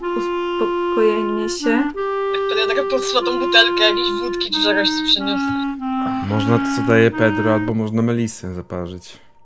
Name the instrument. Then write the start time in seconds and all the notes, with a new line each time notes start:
clarinet
0.00 F4
1.59 D4
1.93 G4
3.18 F4
4.50 D#4
5.16 C#4
5.77 C4
6.28 C#4
7.09 D#4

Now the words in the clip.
uspokojenie się? Pedro taka podsuwa tą butelkę jakiejś wódki czy czegoś, co przyniósł. Można to, co daje Pedro, albo można Melisę zaparzyć.